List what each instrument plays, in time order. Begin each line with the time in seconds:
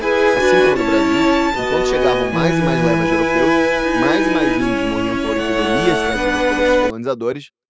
0.00 cello E4, viola G#4, violin B4 G#5
0.38 cello D4, viola F#4
0.75 cello C#4, viola E4, violin C#5 A5
1.54 cello B3, viola F#4, violin D#5
1.93 violin G#5
2.31 cello E3, viola E4, violin B4
3.07 cello E4
3.83 cello D#4
4.59 cello C#4, violin C#5
5.36 cello A3, violin F#5
6.12 cello B3, viola D4, violin B4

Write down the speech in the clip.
Assim como no Brasil, enquanto chegavam mais e mais levas de europeus, mais e mais índios morriam por epidemias trazidas por esses colonizadores,